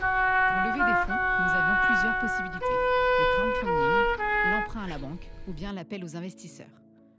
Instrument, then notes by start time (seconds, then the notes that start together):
oboe
0.00 F#4
0.78 F4
1.08 F#4
2.61 B4
3.65 A#4
4.18 G#4